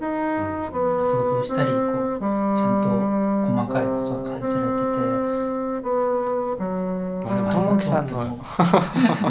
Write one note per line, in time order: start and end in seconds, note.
0.00 0.72 D#4
0.72 1.45 B3
1.48 2.20 C4
2.20 3.66 G3
3.66 4.39 C3
4.40 5.83 C4
5.83 6.56 B3
6.59 7.27 F#3
7.27 8.00 G3